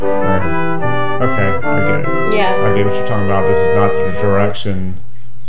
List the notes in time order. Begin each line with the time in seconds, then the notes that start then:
0.00 G3 B3 D4 G4
0.20 F#3 A4
0.39 E3 E4 G4 B4
0.79 B2 D4 D5
1.20 C3 C4 E5
1.41 B3
1.61 D3 A3 D5 F5
1.82 B3
2.02 E3 C4 G4 E5
2.24 F3
2.38 G3 B3 D5
2.84 D#5
3.19 A#4
3.33 A#3
4.11 G#3 B3 G#4